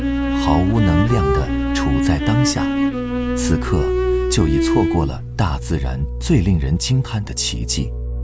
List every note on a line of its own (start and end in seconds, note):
0.00 0.72 C#4
0.76 1.08 D4
1.08 1.44 G4
1.45 2.18 C#4
2.19 2.55 D4
2.55 2.91 C#4
2.91 3.63 B3
3.66 4.37 F#4
4.37 5.09 E4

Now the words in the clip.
毫无能量的处在当下，此刻就已错过了大自然最令人惊叹的奇迹，